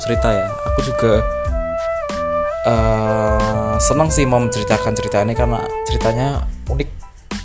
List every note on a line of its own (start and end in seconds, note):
0.00 0.48 E5
0.48 1.49 D5
1.51 2.01 E5
2.01 2.50 D5
2.50 3.01 E5
3.05 3.53 C5
3.53 4.04 D5
4.08 4.29 C5
4.29 5.31 B4
5.33 6.35 A4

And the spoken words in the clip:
cerita ya. Aku juga uh, senang sih mau menceritakan cerita ini karena ceritanya unik.